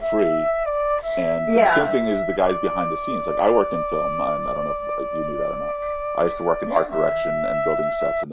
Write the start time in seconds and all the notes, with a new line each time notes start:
0.00 E5
0.65 D5
1.02 E5
2.41 D5
6.89 E5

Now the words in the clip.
free. And Yeah. the same thing is the guys behind the scenes. Like I worked in film, and I don't know if you knew that or not. I used to work in art direction and building sets and